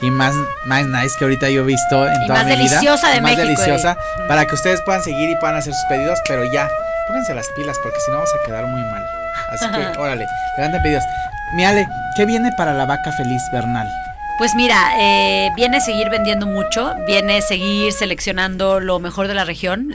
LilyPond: \new Staff \with { instrumentName = "flute" } { \time 4/4 \tempo 4 = 106 cis''4 dis''2 f''4 | fis''4 f''2 dis''4~ | dis''4 e''4 fis''8 e''8 dis''4 | e''4 cis''4 d''4 e''4~ |
e''2 fis''2 | gis''4 fis''2.~ | fis''4 gis''4 a''4 gis''8 fis''8 | e''4 dis''8 e''16 fis''16 dis''4 cis''4 | }